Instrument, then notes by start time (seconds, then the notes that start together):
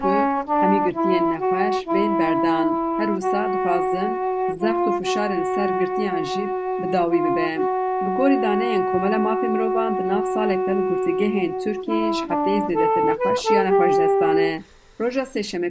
saxophone
0.00 C#4
0.45 D4
0.92 E4
1.36 F#4
1.82 E4
3.18 F#4
4.56 F4
5.00 F#4
7.05 F4
7.52 F#4
11.84 E4
12.26 D4
12.72 A4
13.17 B4
13.43 A4
13.65 G4